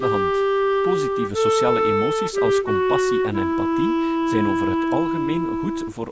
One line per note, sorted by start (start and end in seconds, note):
0.00 1.31 G4
1.32 2.31 A4
2.32 2.63 G4
2.63 3.29 F#4
3.30 5.92 E4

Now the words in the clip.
de hand. Positieve sociale emoties als compassie en empathie zijn over het algemeen goed voor